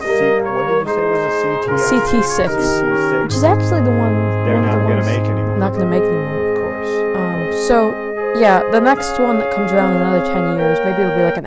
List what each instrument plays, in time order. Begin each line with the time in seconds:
0.00 tuba G3, trombone A#3, trumpet D#5
0.06 horn A#4
0.44 trumpet C#5
0.83 tuba G#3, trombone D#4, horn G#4, trumpet C5
1.66 tuba C#3, trombone F4, trumpet A#4
2.07 trumpet C5
2.28 trumpet C#5
2.45 tuba D#3, trombone D#4, horn G4, trumpet A#4
2.88 trombone C#4
3.28 tuba G#2, trombone C4, horn D#4, trumpet G#4
5.72 tuba G#3, horn G#4, trumpet D#5
8.15 trombone G#4, horn C5
8.96 tuba C#4, horn C#5, trumpet F5
9.78 tuba C4
10.56 tuba A#3, trombone A#4, trumpet G5